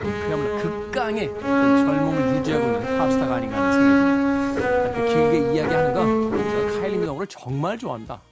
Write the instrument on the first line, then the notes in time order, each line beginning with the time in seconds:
double bass
0.02 G#3
1.41 C#4
2.11 C4
2.50 A#3
2.82 C4
3.51 C#4
4.59 B3
4.93 A#3
5.67 B3
5.96 A3
6.35 G#3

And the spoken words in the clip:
그야말로 극강의 어떤 젊음을 유지하고 있는 팝스타가 아닌가 하는 생각이 듭니다. 이렇게 길게 이야기하는 건 어, 제가 카일리 미노그를 정말 좋아합니다.